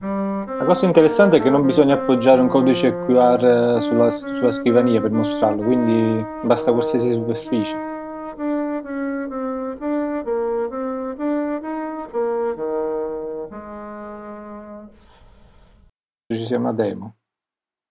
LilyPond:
\new Staff \with { instrumentName = "bassoon" } { \time 4/4 \tempo 4 = 129 g4 c'4 ais4 a8 f8 | c'4 f2. | d'4 cis'4 c'4 d'4 | dis'2 dis2 |
dis'2 d'4 cis'4 | c'4 d'4 ais4 c'4 | d'4 dis'4 ais4 dis4~ | dis4 gis2. | }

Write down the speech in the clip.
La cosa interessante è che non bisogna appoggiare un codice QR sulla, sulla scrivania per mostrarlo, quindi basta qualsiasi superficie. Ci sia una demo.